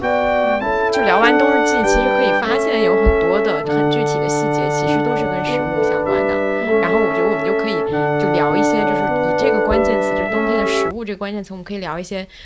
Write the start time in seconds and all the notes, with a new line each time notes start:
0.00 B3 F#4 D5 G5
0.60 C#4 E4 A4 A5
0.93 G5
1.20 D4 F#5
1.81 G3 B4 G5
2.43 A3 C#4 A4 E5
3.63 D3 D4 F#5
4.85 D4
5.14 C#4
5.48 B3 B4
5.74 A3
6.05 G3 E5
6.66 A3 C#4 A4
7.88 D3 D4 F#5
8.49 D4
8.82 C#4
9.08 B3 B4
9.40 A3
9.70 G3 E5
10.28 A3 C#4 A4
10.61 G4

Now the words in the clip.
嗯，就聊完冬日记，其实可以发现有很多的很具体的细节，其实都是跟食物相关的。然后我觉得我们就可以就聊一些，就是以这个关键词，就是冬天的食物这个关键词，我们可以聊一些